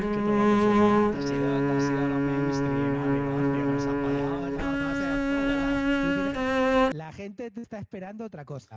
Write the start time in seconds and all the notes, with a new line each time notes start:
0.00 G#3
1.13 C#3
4.61 C#4
6.34 C4